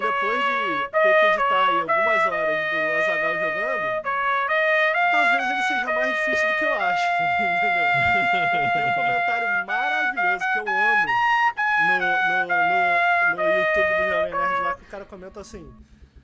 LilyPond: \new Staff \with { instrumentName = "trumpet" } { \time 4/4 \tempo 4 = 130 cis''2 dis''4 cis''4 | e''4 dis''2.~ | dis''8. cis''4 dis''4 f''4 fis''16~ | fis''8. dis''2 f''4~ f''16~ |
f''1~ | f''4 fis''4 f''8 fis''8 gis''4 | ais''4 gis''4 fis''4 f''4~ | f''4 dis''2 cis''4 | }